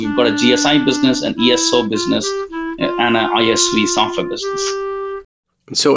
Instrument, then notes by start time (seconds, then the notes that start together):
clarinet
0.00 D4
1.34 E4
1.90 F4
2.20 G4
2.48 E4
2.77 F4
4.39 G4